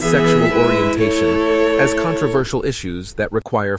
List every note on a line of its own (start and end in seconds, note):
0.00 0.48 E3
0.00 0.49 B3
0.00 0.50 G#4
0.00 0.95 E5
0.50 0.96 G#3
0.50 2.42 E4
0.50 0.98 B4
0.96 2.39 A3
0.96 2.42 A4
0.96 2.41 C#5